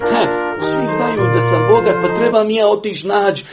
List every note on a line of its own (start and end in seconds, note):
0.00 0.57 A#3
0.00 0.57 D4
0.00 0.58 F4
0.00 0.85 A#4
0.57 1.16 D#3
0.57 1.17 D#4
0.57 0.87 G4
0.87 1.18 A4
0.87 1.16 C5
1.16 1.76 A#2
1.16 2.06 F4
1.16 1.77 A#4
1.16 1.74 D5
1.74 2.33 F3
1.74 2.33 A4
1.74 2.33 C5
2.08 2.33 D#4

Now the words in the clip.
Ha, svi znaju da sam bogat, pa treba mi ja otići nađ.